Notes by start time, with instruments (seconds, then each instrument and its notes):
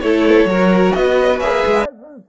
0.00 cello A3, viola E4, violin A4 C#5
0.45 cello F#3, viola F#4, violin A#4
0.92 cello B3, violin B4 D#5
1.40 cello A#3, viola G#4, violin E5
1.66 cello G#3